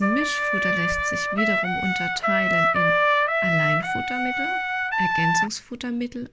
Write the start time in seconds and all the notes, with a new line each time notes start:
0.00 D5
1.36 E5
1.63 F#5
2.22 E5
2.74 D5
3.27 E5
3.82 F#5
4.91 A5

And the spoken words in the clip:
Mischfutter lässt sich wiederum unterteilen in Alleinfuttermittel, Ergänzungsfuttermittel